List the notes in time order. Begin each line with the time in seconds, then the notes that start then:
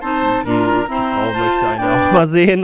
0.00 C4 D#4 C5 A5
0.44 D4 F4 A#4 A#5
0.86 C4 E4 C5
1.32 F4 A5
1.76 B3 D4 D5 G5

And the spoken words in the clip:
die, die, die Frau möchte einen ja auch mal sehen.